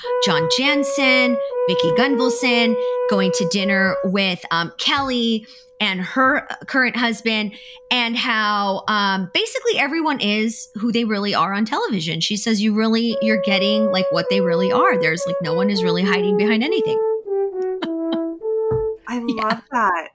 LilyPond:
\new Staff \with { instrumentName = "horn" } { \time 4/4 \tempo 4 = 101 b'4 cis''4. b'4 ais'8 | b'2 cis''4 b'4~ | b'1~ | b'1~ |
b'1~ | b'2 cis''2 | b'4. cis''8 b'8 a'8 gis'4 | a'4 g'8 fis'8 e'4 a'4 | }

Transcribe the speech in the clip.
John Janssen, Vicki Gunvalson, going to dinner with um, Kelly and her current husband, and how um, basically everyone is who they really are on television. She says you really you're getting like what they really are. There's like no one is really hiding behind anything. I love Yeah. that.